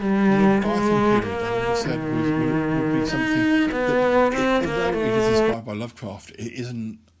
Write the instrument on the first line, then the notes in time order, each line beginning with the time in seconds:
cello
0.00 G3
0.63 G#3
1.22 A#3
1.86 D#3
3.08 D#4
3.71 B3
4.32 C4
4.64 A#3
4.93 A3